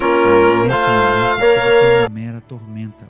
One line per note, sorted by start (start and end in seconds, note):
0.00 0.69 A#3
0.00 0.69 C#4
0.00 0.66 F4
0.00 0.68 A#4
0.66 1.39 A3
0.66 1.39 F4
0.66 1.35 C5
0.66 2.07 F5
1.39 2.07 A#3
1.39 2.07 A#4
1.39 2.07 C#5